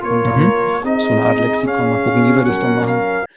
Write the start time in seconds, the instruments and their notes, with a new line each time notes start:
0.00 tuba A#3, trombone F4, horn A#4, trumpet C#5
0.83 tuba C4, trombone D#4, horn G#4, trumpet D#5
1.62 tuba C#4, trombone C#4, trumpet F5
2.44 tuba F#3, horn A#4, trumpet F#5
2.87 trumpet F5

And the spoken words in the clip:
Und dann mhm. so eine Art Lexikon, mal gucken, wie wir das dann machen.